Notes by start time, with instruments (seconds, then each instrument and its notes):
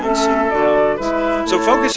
0.00 bassoon A3, clarinet C#4, oboe A4, flute E5
0.49 bassoon D3, clarinet F#4, flute D5
0.96 bassoon G#3, clarinet E4, oboe B4, flute E5
1.44 bassoon A3, oboe A4, flute C#5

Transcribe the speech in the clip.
unseen realities. So, focus